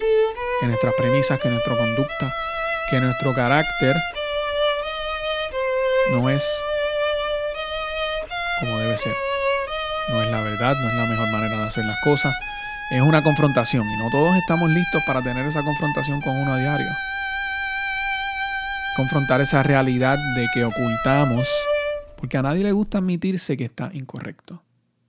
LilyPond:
\new Staff \with { instrumentName = "violin" } { \time 4/4 \tempo 4 = 87 a'8 b'8 c''4 d''4 e''4~ | e''4 f''4 d''4 dis''4 | c''4 d''2 dis''4 | f''8 dis''8 cis''4 dis''4 e''4~ |
e''4 fis''4 gis''2 | a''4 g''4 a''4. g''8~ | g''1~ | g''4 fis''4 e''4 d''4 | }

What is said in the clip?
Que nuestras premisas, que nuestra conducta, que nuestro carácter no es como debe ser. No es la verdad, no es la mejor manera de hacer las cosas. Es una confrontación y no todos estamos listos para tener esa confrontación con uno a diario. Confrontar esa realidad de que ocultamos, porque a nadie le gusta admitirse que está incorrecto.